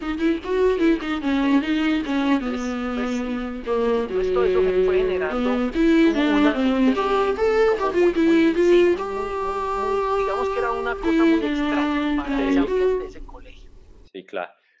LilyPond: \new Staff \with { instrumentName = "viola" } { \time 4/4 \tempo 4 = 147 dis'8 e'8 fis'4 e'8 dis'8 cis'4 | dis'4 cis'4 b2~ | b4 ais4 fis2~ | fis4 b4 e'4 d'4 |
c'4 g'4 a'4 g'8 f'8 | e'4 f'4 g'2~ | g'2. e'4 | d'2 cis'4 fis'4 | }